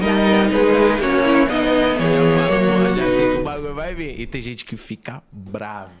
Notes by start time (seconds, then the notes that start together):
0.00 G3 D#4 A#4 D#5
0.51 G#3 G#4 B4
0.98 A#3 C#4 F#4 C#5
1.24 E4
1.48 B3 D#4 D#5
1.98 E3 G#4 C#5
2.47 F#3 A#3 F#4
2.96 B2 D#4 B4